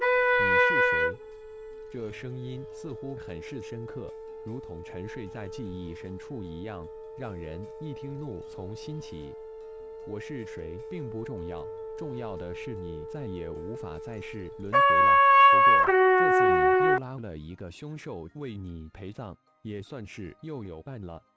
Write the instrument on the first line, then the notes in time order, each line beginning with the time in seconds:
trumpet
0.00 B4
1.11 A4
14.72 C#5
15.87 F#4